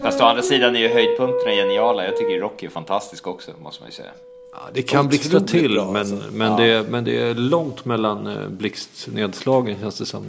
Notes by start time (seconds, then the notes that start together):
0.00 C#4
0.40 F#4
0.82 A#4
1.21 B4
2.06 A#4
2.46 B4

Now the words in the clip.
Fast å andra sidan är ju höjdpunkterna geniala. Jag tycker Rocky är fantastisk också, måste man ju säga. Ja, det kan blixtra till, bra, men, alltså. men, det, men det är långt mellan eh, blixtnedslagen känns det som.